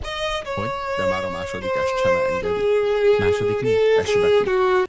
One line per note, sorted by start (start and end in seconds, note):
0.04 0.44 D#5
0.44 1.61 C#5
1.61 2.42 C5
2.42 3.63 G#4
3.63 4.04 A4
4.06 4.46 G#4
4.46 4.86 F#4